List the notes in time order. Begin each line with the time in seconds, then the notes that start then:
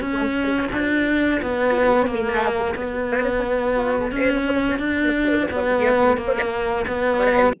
0.00 C#4
0.72 D4
1.41 B3
2.06 A#3
2.75 B3
4.11 C#4
4.79 D4
5.50 B3
6.17 A#3
6.87 B3